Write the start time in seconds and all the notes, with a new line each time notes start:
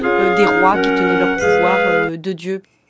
0.00 C#4 F4 G#4 F5
0.38 D#4
0.71 F#3 C#4 A#4 F#5
1.36 G#3 G#4 B4 F5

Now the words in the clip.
euh, des rois qui tenaient leur pouvoir euh, de Dieu?